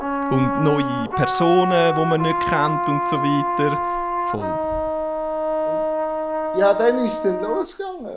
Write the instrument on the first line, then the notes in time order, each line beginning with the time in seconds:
trombone
0.00 C#4
1.12 F#4
2.19 F4
4.40 D#4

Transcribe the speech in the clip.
und neue Personen, die man nicht kennt und so weiter. Voll. Und ja, dann ist es dann losgegangen.